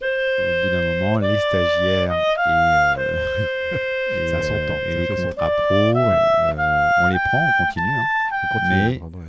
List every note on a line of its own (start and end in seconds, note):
0.01 1.20 C5
1.20 2.08 D5
2.08 2.37 D#5
2.37 2.96 F5
2.96 5.34 C5
5.36 5.94 D5
5.94 6.53 E5
6.56 7.12 F5
7.12 7.71 G5
7.76 8.30 A5
8.30 8.89 G5